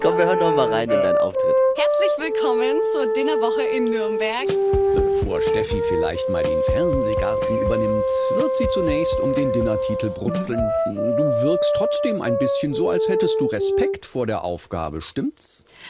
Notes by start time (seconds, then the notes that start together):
0.00 A4
0.87 D5
1.33 C5
1.76 D5
2.20 A4
4.38 G4
5.27 A4
5.68 A#4
6.13 C5
10.27 D5
10.51 E5
10.95 D5
12.23 C#5
12.69 A4
13.56 G4